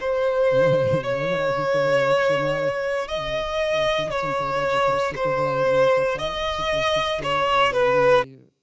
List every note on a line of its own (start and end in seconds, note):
0.00 1.03 C5
1.03 3.08 C#5
3.08 4.10 D#5
4.10 5.13 C#5
5.15 6.18 C5
6.18 7.21 D#5
7.23 7.73 C#5
7.73 8.24 B4